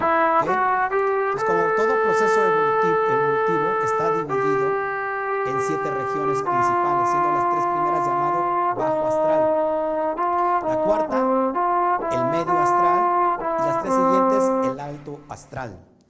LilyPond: \new Staff \with { instrumentName = "trombone" } { \time 4/4 \tempo 4 = 130 e'4 fis'4 g'4 a'4~ | a'1~ | a'4~ a'16 g'2~ g'8.~ | g'2 f'2~ |
f'2. dis'4~ | dis'2 f'4 dis'4 | c'4 f'4 e'4 f'4~ | f'4 e'4 c'2 | }